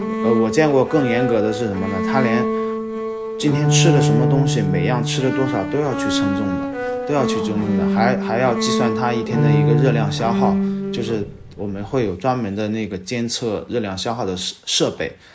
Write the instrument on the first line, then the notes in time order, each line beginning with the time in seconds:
double bass
0.00 A3
0.87 B3
1.75 A3
3.50 D3
5.20 D4
5.87 C#4
6.72 B3
7.16 A3
7.60 G3
8.48 A3
9.33 D3
10.21 G3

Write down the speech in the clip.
呃，我见过更严格的是什么呢？他连。今天吃的什么东西，每样吃了多少都要去称重的，都要去称重的，还还要计算他一天的一个热量消耗，就是我们会有专门的那个监测热量消耗的设设备